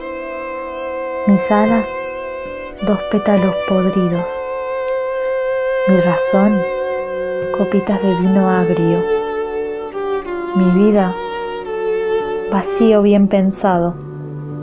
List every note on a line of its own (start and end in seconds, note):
0.00 2.73 C5
2.78 4.12 D5
4.12 7.87 C5
7.90 8.24 A#4
8.24 9.91 A4
9.91 10.25 G4
10.25 10.93 F4
10.96 11.64 A#4
11.64 12.63 A4
12.63 12.97 G4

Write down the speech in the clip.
Mis alas, dos pétalos podridos mi razón, copitas de vino agrio, mi vida, vacío bien pensado,